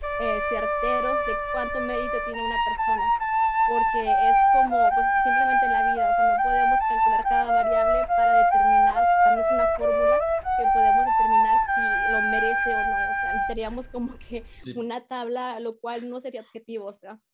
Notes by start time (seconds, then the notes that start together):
0.02 D5
2.33 A#5
2.77 A5
2.97 A#5
3.19 A5
4.04 G5
4.69 F5
4.90 G5
5.96 F5
6.37 G5
6.80 A5
7.23 G5
7.46 F5
7.63 E5
8.08 F5
8.50 G5
8.94 F5
9.35 E5
9.79 D5
10.19 E5
10.43 F#5
10.63 G5
11.05 A5
11.66 G5